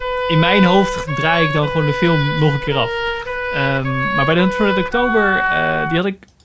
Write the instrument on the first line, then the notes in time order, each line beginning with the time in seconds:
oboe
0.00 B4
1.07 C#5
1.62 B4
2.70 A#4
3.25 B4
3.83 C#5
4.37 B4
4.91 F#4